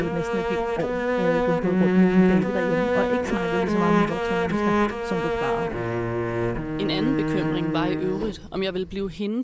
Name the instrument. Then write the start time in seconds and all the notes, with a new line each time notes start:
cello
0.00 A#3
0.80 B3
1.62 F#3
2.42 B3
3.30 A#3
3.67 G#3
4.08 A#3
4.51 G#3
4.89 A#3
5.72 A#2
6.55 D#3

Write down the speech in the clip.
jo næsten et helt år, øh, du har gået rundt med din baby derhjemme, og ikke snakket lige så meget med voksne mennesker, som du plejede. En anden bekymring var i øvrigt, om jeg ville blive hende